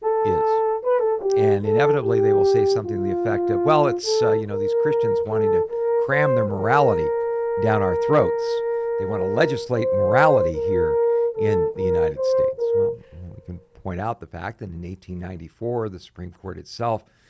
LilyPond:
\new Staff \with { instrumentName = "horn" } { \time 4/4 \tempo 4 = 148 a'2 b'8 a'8 g'4 | a'4 g'2 f'4~ | f'2 a'4 ais'4~ | ais'4 a'4 ais'4 c''4 |
ais'1~ | ais'1 | c''2 ais'2 | a'4 ais'4 c''4 ais'4 | }